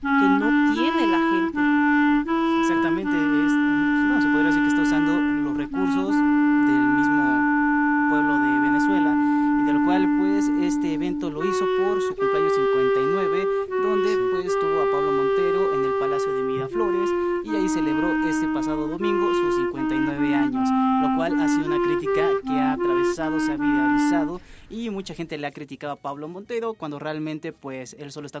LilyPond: \new Staff \with { instrumentName = "clarinet" } { \time 4/4 \tempo 4 = 79 cis'8 d'8 e'4 d'4 e'4 | d'2.~ d'8 cis'8 | d'1~ | d'2. fis'4 |
g'2 fis'4 g'4~ | g'2 f'4 dis'4~ | dis'4 f'4 dis'8 d'8 c'4 | d'8 f'8 g'8 c'8 f'8 dis'8 d'4 | }